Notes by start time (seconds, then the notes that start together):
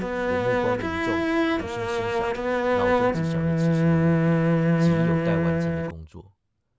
0.00 B3
0.81 E4
1.59 A#3
2.35 B3
3.13 E3